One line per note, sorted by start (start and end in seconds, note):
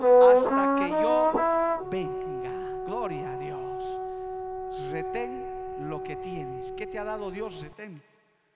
0.00 0.44 B3
0.49 0.90 C#4
0.90 1.34 D#4
1.36 1.79 E4
1.79 7.73 F#4